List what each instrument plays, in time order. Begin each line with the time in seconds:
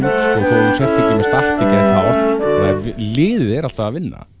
0.00 cello A3, clarinet A4 F#5, horn C5
0.38 cello B3, clarinet D4 G5, horn B4
0.79 cello C#4, clarinet E4 E5, horn A4
1.19 clarinet D4 F#5, cello D4
1.56 cello G3, horn B4, clarinet E5
1.81 clarinet C#4
1.88 clarinet B3
1.99 cello A3, clarinet C#4, horn A4
2.38 cello D3, clarinet F#4 D5